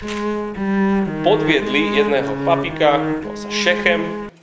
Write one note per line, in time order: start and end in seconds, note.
0.01 0.54 G#3
0.56 1.06 G3
1.06 1.59 D#3
1.59 2.13 G#3
2.14 2.68 C#3
2.68 3.22 D#3
3.22 4.29 G#3